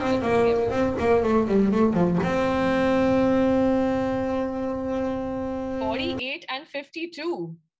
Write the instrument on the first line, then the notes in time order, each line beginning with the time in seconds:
double bass
0.00 C4
0.22 A#3
0.70 C4
0.99 A#3
1.23 A3
1.47 G3
1.72 A3
1.93 F3
2.23 C4